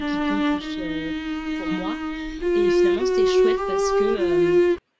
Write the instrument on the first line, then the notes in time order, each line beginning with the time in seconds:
viola
0.00 D4
0.60 D#4
2.41 F4
2.98 F#4
3.57 G4
4.17 F4